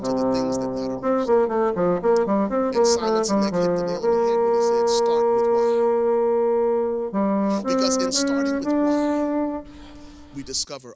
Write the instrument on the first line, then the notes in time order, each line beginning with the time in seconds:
bassoon
0.00 C3
1.01 C4
1.26 A#3
1.47 A3
1.75 F3
2.02 A#3
2.26 G3
2.49 C4
2.73 A#3
3.00 A3
3.27 G3
3.51 F3
4.01 A#3
7.12 G3
7.63 C4
8.12 C#4
8.63 D4